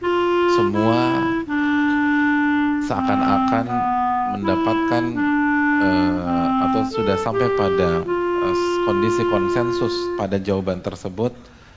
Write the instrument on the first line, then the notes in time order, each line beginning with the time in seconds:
clarinet
0.01 F4
0.72 E4
1.46 D4
2.93 C4
3.65 B3
4.41 E4
5.12 D4
6.22 C4
6.90 A4
7.31 G4
8.04 F4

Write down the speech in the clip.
semua seakan-akan mendapatkan uh, atau sudah sampai pada uh, kondisi konsensus pada jawaban tersebut